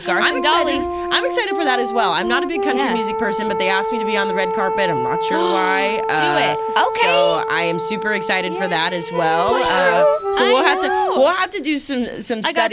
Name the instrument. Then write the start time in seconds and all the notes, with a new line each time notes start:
saxophone
0.00 F4
1.41 G4
2.15 F4
2.50 G4
2.86 A4
9.11 B4
9.81 A4
10.19 G4
10.54 F#4